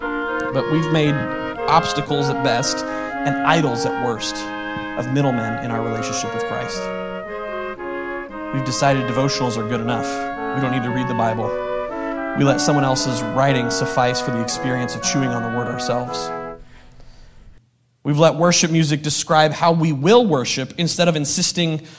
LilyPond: <<
  \new Staff \with { instrumentName = "flute" } { \time 4/4 \tempo 4 = 116 ais'8 c''8 cis''4 dis''4 f''4 | fis''8 f''8 dis''4 f''4 g''4 | gis''2 f''2~ | f''4 dis''2 cis''4 |
dis''2. f''4 | fis''4 a''4 d''4 e''4 | fis''4 e''2 dis''4 | cis''2 dis''4 gis'4 | }
  \new Staff \with { instrumentName = "oboe" } { \time 4/4 f'4 ais'4 gis'8 ais'8 c''4 | ais'4. gis'4. ais'4 | c''2 gis'4 cis''4~ | cis''2 c''4 gis'4 |
c''2. cis''4~ | cis''2 b'4 a'8 g'8 | fis'4 b'4 fis'2 | gis'4 fis'2 e'4 | }
  \new Staff \with { instrumentName = "clarinet" } { \time 4/4 d'8 dis'8 f'4 dis'4 gis'4 | cis'4 dis'4 cis'2 | dis'2 cis'4 gis'4 | ais'2 gis'8 fis'8 f'4 |
dis'4 gis'2. | cis'4 fis'2 e'4 | d'2 cis'4 b4~ | b4 ais4 b2 | }
  \new Staff \with { instrumentName = "bassoon" } { \time 4/4 ais2 c'4 ais8 gis8 | ais4 c'4 cis'4 ais4 | gis2 cis'4. c'8 | ais8 gis8 fis4 gis4 cis4 |
gis2. cis'4 | a8 gis8 fis4 b4 cis'4 | d'4 gis4 ais4 b4 | e4 fis4 b,4 e4 | }
>>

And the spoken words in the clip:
But we've made obstacles at best and idols at worst of middlemen in our relationship with Christ. We've decided devotionals are good enough. We don't need to read the Bible. We let someone else's writing suffice for the experience of chewing on the word ourselves. We've let worship music describe how we will worship instead of insisting